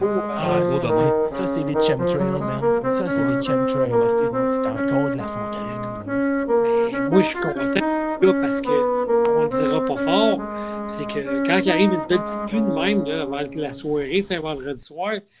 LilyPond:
\new Staff \with { instrumentName = "bassoon" } { \time 4/4 \tempo 4 = 139 gis4 f4 dis4 cis4 | dis8 f8 fis8 gis8 ais8 c'8 cis'4 | c'4 ais4 c'4 cis'4 | gis2 cis'4 ais4 |
cis'8 dis'8 f'8 cis'8 dis'4 cis'4 | b4 ais4 c'4 cis'4 | gis2 cis'4 dis'4 | gis4 cis2. | }